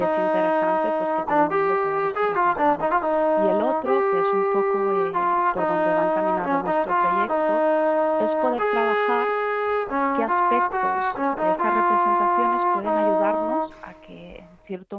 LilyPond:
\new Staff \with { instrumentName = "trombone" } { \time 4/4 \tempo 4 = 140 dis'2. d'8 g'8~ | g'4 gis'8 f'8 d'8 dis'16 f'16 dis'4~ | dis'4 g'2. | f'4 dis'2 cis'8 dis'8 |
f'4 dis'2. | gis'2. cis'4 | f'4 fis'4 cis'8 dis'8 f'4~ | f'2 dis'2 | }